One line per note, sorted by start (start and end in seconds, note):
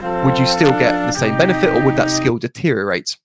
0.00 1.15 F3
0.00 0.58 C4
0.00 1.13 A4
0.00 1.16 F5
0.58 1.16 D4
1.13 2.30 C3
1.13 2.30 D#4
1.13 2.29 G4
1.13 2.30 D#5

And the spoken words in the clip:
would you still get the same benefit or would that skill deteriorate?